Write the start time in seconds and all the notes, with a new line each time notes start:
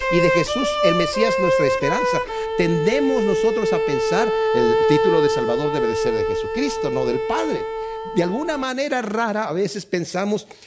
0.00 C5
0.46 D5
1.13 C5
1.81 B4
2.27 A4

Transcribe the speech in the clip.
y de Jesús el Mesías nuestra esperanza. Tendemos nosotros a pensar, el título de Salvador debe de ser de Jesucristo, no del Padre. De alguna manera rara, a veces pensamos